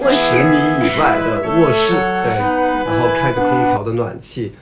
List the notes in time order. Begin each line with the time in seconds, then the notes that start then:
0.00 E3 B3 G#4 E5
0.92 G#3 E4 B4
1.42 A3 A4 C#5
1.89 F#3 F#5
2.36 B3 D#4 B4
2.84 E3 E4 G#5
3.33 B3 D4 F#5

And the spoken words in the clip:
十米以外的卧室， 对，然后开着空调的暖气。